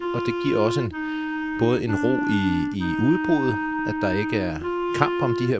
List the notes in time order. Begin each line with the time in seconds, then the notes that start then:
0.00 F4
0.90 D#4
1.85 D4
2.77 D#4
4.60 F4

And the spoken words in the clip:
og det giver også en, både en ro i, i udbruddet, at der ikke er kamp om de her